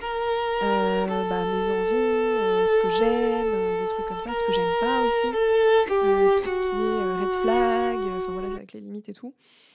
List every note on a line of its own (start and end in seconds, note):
0.00 1.07 A#4
1.08 4.27 A4
4.27 5.33 A#4
5.33 5.86 A4
5.88 6.42 G4
6.45 8.59 F#4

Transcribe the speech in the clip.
Euh, bah, mes envies, euh, ce que j'aime, euh, des trucs comme ça, ce que j'aime pas aussi, tout ce qui est red flag, enfin voilà, c'est avec les limites et tout.